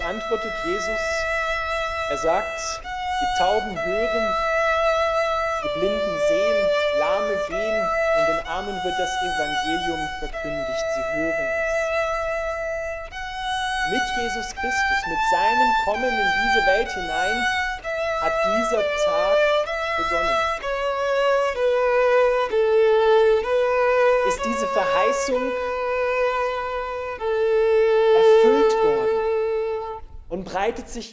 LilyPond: \new Staff \with { instrumentName = "violin" } { \time 4/4 \tempo 4 = 64 e''2. fis''4 | e''2 d''2 | e''4 fis''2 e''4~ | e''2 fis''4. g''8 |
a''4 g''4 fis''4 e''4 | d''4 e''4 cis''4 b'4 | a'4 b'4 cis''4 b'4~ | b'4 a'2. | }